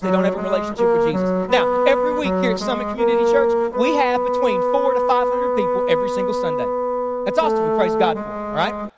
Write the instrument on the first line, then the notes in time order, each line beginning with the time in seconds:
bassoon
0.02 F#3
0.36 G#3
0.77 A#3
1.12 F#3
1.47 B3
2.23 F#3
2.59 G#3
2.96 A#3
3.71 B3
7.40 A3
8.13 G#3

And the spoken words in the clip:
They don't have a relationship with Jesus. Now, every week here at Summit Community Church, we have between four to 500 people every single Sunday. That's awesome. We praise God for it, all right?